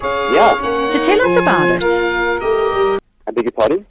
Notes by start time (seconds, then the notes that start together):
0.00 C#4 G#4 C#5 F5
0.59 A#3 C#4 F#5
0.89 D#4
1.19 F3 F4 C5 G#5
1.79 A#3 A#4 F5
2.40 A3 G4 D#5
2.72 G3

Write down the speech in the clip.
Yeah. So tell us about it. I beg your pardon?